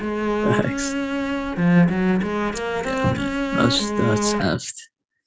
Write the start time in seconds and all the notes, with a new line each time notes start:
0.00 G#3
0.63 C#4
1.57 F3
1.89 F#3
2.22 G#3
2.53 A#3
2.84 C4
3.16 C#4
3.78 G#3